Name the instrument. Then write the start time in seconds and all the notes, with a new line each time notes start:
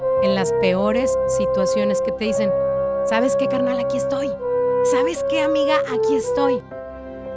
horn
0.00 C5
0.37 A#4
0.76 C5
2.22 C#5
4.39 B4
5.13 C#5
5.87 A4
6.23 B4